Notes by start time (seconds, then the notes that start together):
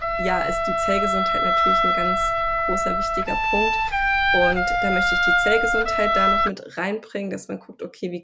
0.00 E5
3.26 A5
3.91 G5
4.55 F5
5.85 E5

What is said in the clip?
ja ist die Zellgesundheit natürlich ein ganz großer wichtiger Punkt. Und da möchte ich die Zellgesundheit da noch mit reinbringen, dass man guckt, okay, wie